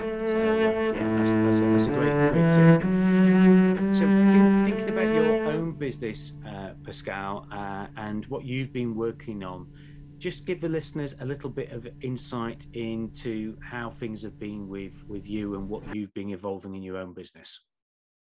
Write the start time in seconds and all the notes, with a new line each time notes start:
0.00 A3
0.98 A2
1.87 D3
2.33 E3
2.82 F#3
3.77 G3
4.69 A3
5.59 D3